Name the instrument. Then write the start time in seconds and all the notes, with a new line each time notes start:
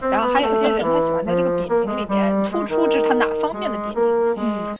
bassoon
0.01 C4
0.20 B3
0.42 A3
0.80 E3
1.26 F3
1.68 A#3
1.85 G#3
2.08 G3
2.51 G#3
2.68 D#3
3.52 G#3
3.94 A#3
4.35 G#3